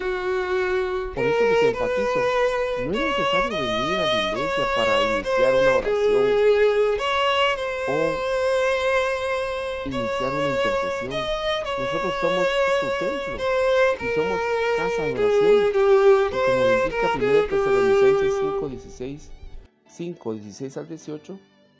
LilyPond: \new Staff \with { instrumentName = "violin" } { \time 4/4 \tempo 4 = 103 fis'2 ais'4 b'4~ | b'4 cis''4 dis''4. cis''8~ | cis''4 c''4 gis'2 | cis''4 c''2.~ |
c''4 cis''2 dis''4 | cis''2. c''4 | ais'2 gis'4 g'4 | c''4 ais'8 gis'8 g'2 | }